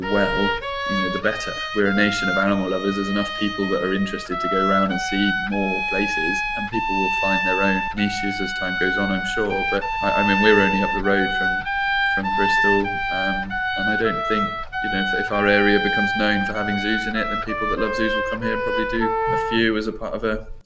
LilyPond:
\new Staff \with { instrumentName = "oboe" } { \time 4/4 \tempo 4 = 98 ais'4 cis''4 dis''4 f''4 | dis''2. e''4 | fis''4 gis''2 a''4~ | a''4 fis''2~ fis''8 g''8 |
a''2 fis''4 g''4 | a''4 g''4 fis''4 e''4 | fis''4 g''2 fis''4 | e''8 d''8 c''4 b'4 a'4 | }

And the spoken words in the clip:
well you know the better. We're a nation of animal lovers. There's enough people that are interested to go around and see more places and people will find their own niches as time goes on i'm sure. But I, I mean we're only up the road from from Bristol, um, and I don't think you know if, if, our area becomes known for having zoos in it, then people that love zoos will come here and probably do a few as a part of a,